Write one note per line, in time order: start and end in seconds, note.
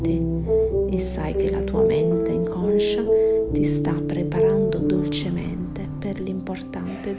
0.00 0.43 E3
0.46 0.68 A3
0.70 0.90 G3
0.90 1.33 F#3
1.33 1.73 G3
1.73 2.60 A3
2.61 3.04 G#3
3.05 3.48 A3
3.50 4.34 D3
4.34 4.78 A3
4.78 5.21 D3